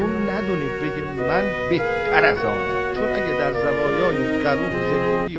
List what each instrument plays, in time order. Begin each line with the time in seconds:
0.00 tuba F#3, cello F#4, viola A#4, trumpet C#5
1.17 tuba B3, viola B4, trumpet D#5
1.77 tuba A#3, cello G#4, trumpet F5
2.04 tuba G#3
2.34 tuba A#3, cello F#4, viola C#5, trumpet F#5
2.95 tuba B3, viola B4, trumpet D#5
3.51 tuba A#3, cello F4, viola A#4, trumpet D5
3.83 tuba G#3
4.10 tuba C4, cello D#4, trumpet D#5
4.43 cello C#4
4.69 tuba F3, cello C4, viola G#4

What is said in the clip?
اون ندونه بگه من بهتر از آنم. چون اگه در زوایای درون زندگی